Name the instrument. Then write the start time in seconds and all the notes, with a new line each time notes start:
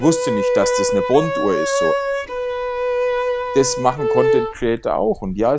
violin
0.00 B4
1.13 C#5
2.27 B4
3.96 A4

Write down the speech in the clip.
wusste nicht, dass das eine Bond-Uhr ist. So, das machen Content Creator auch. Und ja,